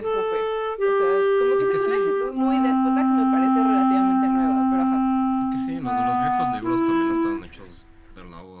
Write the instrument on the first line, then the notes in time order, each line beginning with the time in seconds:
clarinet
0.00 A4
0.78 G4
2.33 C4
5.82 B3
6.62 E4